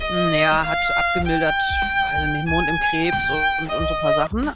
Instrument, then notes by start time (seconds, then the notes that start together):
violin
0.00 D#5
0.63 F5
1.25 G5
2.46 G#5
3.04 G5
3.68 D#5